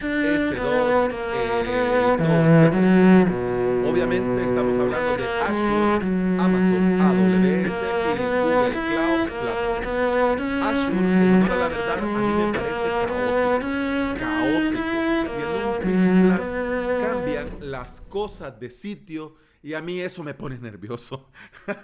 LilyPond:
\new Staff \with { instrumentName = "cello" } { \time 4/4 \tempo 4 = 110 d'4 b4 ais4 b4 | e4 fis4 b,2~ | b,4 b8 ais8 gis4 fis4~ | fis2 ais4 b4 |
e'4 ais4 b4 cis'4 | fis4 b8 ais8 gis4 ais4 | b4 cis'4 dis'4 e'4 | ais4 fis4 b2 | }